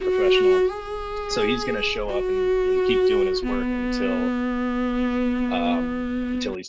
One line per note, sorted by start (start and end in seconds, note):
0.01 0.69 F#4
0.69 2.07 G#4
2.09 3.42 F#4
3.42 6.53 B3